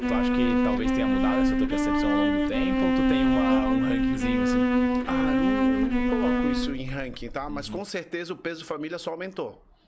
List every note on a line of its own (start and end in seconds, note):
0.00 0.82 B3
0.82 1.67 C4
1.69 2.51 D4
2.51 4.19 C4
4.19 5.04 B3
5.07 5.90 C4
5.90 6.74 B3